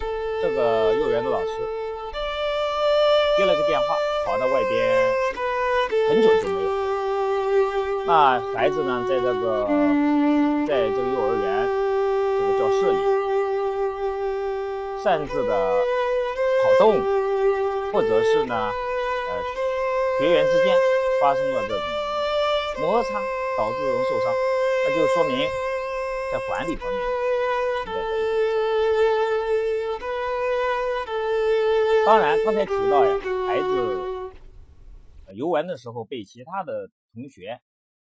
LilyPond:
\new Staff \with { instrumentName = "violin" } { \time 4/4 \tempo 4 = 56 a'2 d''2 | c''4 b'8 a'8 g'2 | fis'4 d'4 g'2~ | g'2~ g'16 b'4 c''8 g'16~ |
g'8. a'8 b'4 c''4.~ c''16~ | c''16 d''4 c''2~ c''8.~ | c''4 b'4 a'2 | b'4 a'4. g'8 fis'4 | }